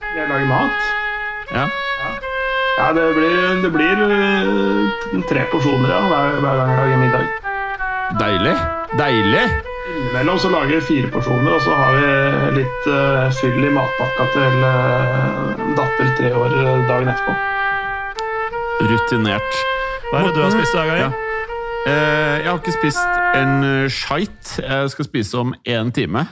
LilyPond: \new Staff \with { instrumentName = "oboe" } { \time 4/4 \tempo 4 = 81 gis'2 cis''4 c''4 | cis''4 fis'8 gis'8 ais'4 b'4~ | b'4 a'4 g'8 fis'8 e'4 | a'4 b'2 d''4~ |
d''4 b'4 c''2~ | c''4 a'4 ais'8 a'8 g'4~ | g'8 a'8 ais'4 c''4 ais'4~ | ais'8 a'8 ais'4. a'8 f'4 | }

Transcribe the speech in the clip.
Jeg lager mat. Ja. Ja, ja det blir, det blir tre porsjoner ja, hver, hver gang jeg lager middag. Deilig. Deilig! Innimellom så lager vi fire porsjoner, og så har vi litt uh, fyll i matpakka til uh, datter tre år eh, dagen etterpå. Rutinert. Hva er det du har spist i dag, Øyvind? Ja. Uh, jeg har ikke spist en skeit. Jeg skal spise om én time.